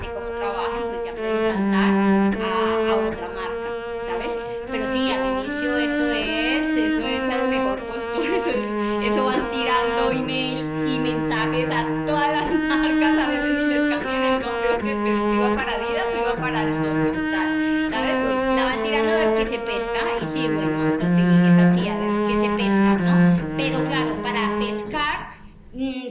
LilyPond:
\new Staff \with { instrumentName = "cello" } { \time 4/4 \tempo 4 = 77 ais4. a8 g4 a4 | ais2 c'4 d'4 | dis'4 c'4 ais4 gis4 | ais4 dis2. |
dis'4 d'4 c'8 ais8 gis4 | ais4 dis4 dis'4 c'4 | a4 ais4 dis4 f4 | gis4 g8 f8 dis4 gis4 | }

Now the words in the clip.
de cómo trabajen, pues ya pueden saltar a, a otra marca. ¿Sabes? Pero sí, al inicio eso es, eso es el mejor postor, eso es, eso van tirando emails y mensajes a todas las marcas, a veces ni les cambian el nombre, ustedes, pero esto iba para Adidas o iba para nosotros, total, ¿sabes? La van tirando a ver qué se pesca, y sí, bueno, es así, es así, a ver qué se pesca, ¿no? Pero claro, para pescar mm,